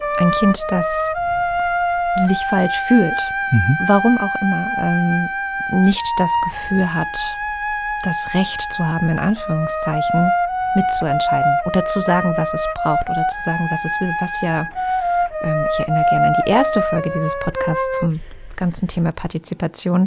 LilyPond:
\new Staff \with { instrumentName = "flute" } { \time 4/4 \tempo 4 = 106 d''4 dis''4 f''2 | g''1~ | g''2~ g''8 ais''4 gis''8~ | gis''1~ |
gis''8 dis''4 f''4 fis''4 f''8~ | f''8 dis''2 f''8 fis''8 gis''8~ | gis''2 fis''8 f''8 dis''4 | f''4 dis''4 cis''4 c''4 | }